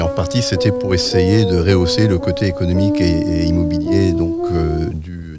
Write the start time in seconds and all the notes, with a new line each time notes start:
0.00 C#4
0.54 B3
1.11 A#3
1.67 B3
2.18 C#4
2.74 D4
3.85 E4
4.37 F4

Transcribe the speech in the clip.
en partie c'était pour essayer de rehausser le côté économique et, immobilier donc euh, du,